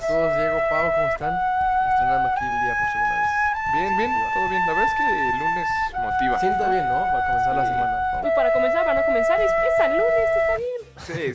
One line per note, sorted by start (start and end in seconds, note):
0.00 1.18 E5
1.20 2.36 F#5
2.36 3.53 G#5
3.53 5.89 A5
5.93 8.22 F#5
8.22 10.58 E5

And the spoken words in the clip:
todos, Diego, Pau, ¿cómo están? Estrenando aquí el día por segunda vez. Bien, bien, Motiva. todo bien. La verdad es que el lunes motiva. Sienta bien, ¿no? Para comenzar la semana, Pau. Pues para comenzar, para no comenzar, es, es San lunes, está bien.